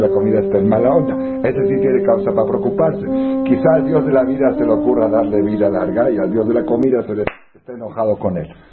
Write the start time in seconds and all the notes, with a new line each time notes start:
0.00 G3
0.75 C4
1.53 G3
3.04 C4
4.54 D4
5.32 D#4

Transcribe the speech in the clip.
la comida esté en mala onda. Ese sí tiene causa para preocuparse. Quizá al Dios de la vida se le ocurra darle vida larga y al Dios de la comida se le esté enojado con él.